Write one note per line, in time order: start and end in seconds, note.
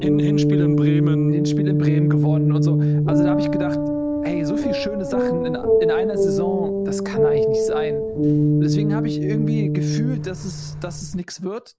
0.00 3.05 D3
3.08 4.60 D4
4.61 5.11 C#4
5.11 5.62 B3
5.63 6.13 A3
6.13 7.13 G3
7.13 8.15 A3
8.15 10.18 D3